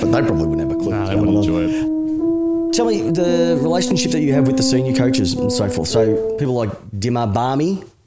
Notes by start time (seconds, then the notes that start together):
0.00 E4
1.11 D#4
2.19 E4
3.26 B3
4.28 C4
5.35 B3
5.90 A3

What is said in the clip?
But they probably wouldn't have a clue. Nah, they wouldn't on. enjoy it. Tell me the relationship that you have with the senior coaches and so forth. So people like Dimmer Barmy,